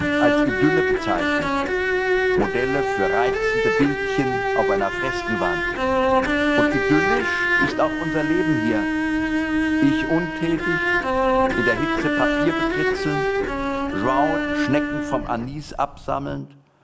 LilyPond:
\new Staff \with { instrumentName = "cello" } { \time 4/4 \tempo 4 = 125 d'4 fis'4 e'8 d'8 cis'8 fis'8~ | fis'4 g'2 a'4 | g'2 f'2 | c'4 d'4 g'4 f'4 |
dis'1~ | dis'2 f'4 c'4 | f'8 e'8 d'4 e'8 fis'8 g'4 | cis'4 d'2. | }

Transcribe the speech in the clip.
als Idylle bezeichnet. Modelle für reizende Bildchen auf einer Freskenwand. Und idyllisch ist auch unser Leben hier. Ich untätig, in der Hitze Papier bekritzelnd, Joao Schnecken vom Anis absammelnd,